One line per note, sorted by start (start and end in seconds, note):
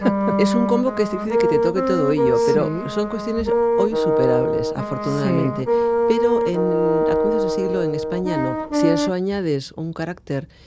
0.00 0.84 G3
0.84 1.27 G#3
1.28 1.72 A#3
1.74 2.15 C4
2.15 2.58 A#3
2.58 3.44 G#3
3.44 3.88 A#3
3.90 4.75 D#3
4.75 5.62 G#3
5.65 6.52 A#3
6.52 8.23 D#3
8.23 8.67 D#4
8.70 9.11 D4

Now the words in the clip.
es un combo que es difícil que te toque todo ello, pero Sí. son cuestiones hoy superables, afortunadamente. Pero en, a comienzos de siglo en España no. Si a eso añades un carácter